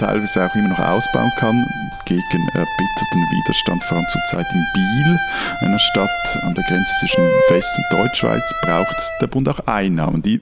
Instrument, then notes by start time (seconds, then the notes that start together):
violin
0.00 G5
2.16 A5
3.80 F5
4.38 G5
5.43 F5
6.56 G5
7.10 C5
7.60 F5
8.18 E5